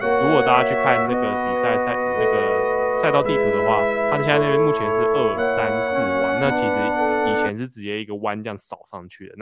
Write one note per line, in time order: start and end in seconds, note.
0.00 1.09 A#3
0.00 3.23 F#4
0.00 1.07 C#5
0.00 0.54 F#5
0.54 1.07 E5
1.08 2.15 B3
1.08 4.30 B4
1.08 3.24 D#5
2.15 3.22 A3
3.23 4.29 G#3
3.23 5.91 E4
3.23 4.31 E5
4.29 5.34 A3
4.29 5.35 A4
4.29 5.37 C#5
5.34 6.42 A#3
5.34 6.43 C#5
5.34 7.49 F#5
5.91 6.45 C#4
6.43 7.49 B3
6.43 7.49 D4
6.43 6.97 B4
6.97 7.49 A4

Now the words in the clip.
如果大家去看那个比赛赛那个赛道地图的话，他们现在那边目前是二三四弯，那其实以前是直接一个弯这样扫上去的。